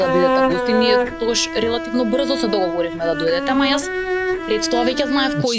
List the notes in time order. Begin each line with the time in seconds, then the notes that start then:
0.01 C4
0.52 B3
1.09 E4
3.01 D4
3.30 C#4
3.81 F#4
4.36 E4
4.91 D4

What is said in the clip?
да бидете гости. Ние тогаш релативно брзо се договоривме да дојдете, ама јас пред тоа веќе знаев кои